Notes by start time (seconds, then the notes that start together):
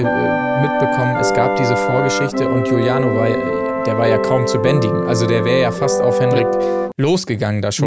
0.00 B3 D4 D5 G5
1.14 G3 B4 F5
2.32 C4 G4 E5
2.91 B3
3.46 A3 A4
4.02 G3
4.62 F3 D5
5.76 G3 B3 G4
6.32 F4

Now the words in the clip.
äh, mitbekommen, es gab diese Vorgeschichte und Giuliano war, ja- der war ja kaum zu bändigen. Also der wäre ja fast auf Henrik losgegangen da schon.